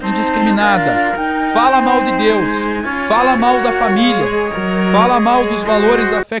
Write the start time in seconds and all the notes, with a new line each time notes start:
0.00 C4 D#4 C5 A5
0.56 D4 F4 A#4 F5
1.15 D#4 G5
1.70 C4 C5
2.25 G#3 G#5
2.83 C#4 F4 C#5
3.15 C4
3.41 A#3 F#4 F#5
3.94 G#3 G#4 F5
4.28 D#5
4.51 F#3 A#4
5.08 G#3 G#4
5.66 F#4 C5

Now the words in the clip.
indiscriminada. Fala mal de Deus. Fala mal da família. Fala mal dos valores da fé